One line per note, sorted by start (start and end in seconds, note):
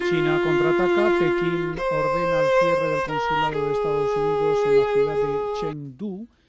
0.00 1.75 F4
1.77 3.08 C5
3.08 3.52 A#4
3.53 5.73 G#4